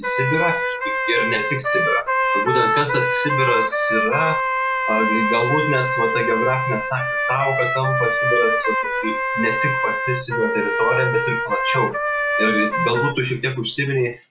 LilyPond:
\new Staff \with { instrumentName = "trumpet" } { \time 4/4 \tempo 4 = 146 b'2 c''2 | d''4 c''4 a'4 b'4 | c''4 d''4 c''2~ | c''1~ |
c''4 d''4 e''4 d''4~ | d''4 c''8 b'8 c''2~ | c''4 ais'2. | c''4 d''2 c''8 ais'8 | }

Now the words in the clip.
į Sibirą ir ne tik Sibirą. Būtent kas tas Sibiras yra, galbūt net va, ta geografinė sąvoka tampa Sibiras ne tik pati Sibiro teritorija, bet ir plačiau. Ir galbūt tu šiek tiek užsiminiai